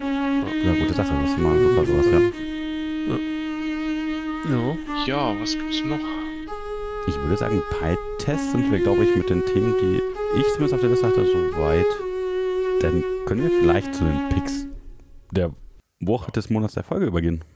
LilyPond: \new Staff \with { instrumentName = "viola" } { \time 4/4 \tempo 4 = 130 cis'4 dis'4 cis'4 fis'4 | f'4 dis'2.~ | dis'2~ dis'8 d'8 dis'4~ | dis'2 gis'2~ |
gis'2 cis'4 f'4 | fis'2 gis'4 fis'4~ | fis'4 gis'4 fis'2~ | fis'4 f'4 cis'2 | }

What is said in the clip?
Ja, gute Sache, das ist immer ja, super sowas, Sache, ja. ja. Ja. Ja, was gibt's noch? Ich würde sagen, mit PyTest sind wir, glaube ich, mit den Themen, die ich zumindest auf der Liste hatte, so weit dann können wir vielleicht zu den Picks der Woche des Monats der Folge übergehen.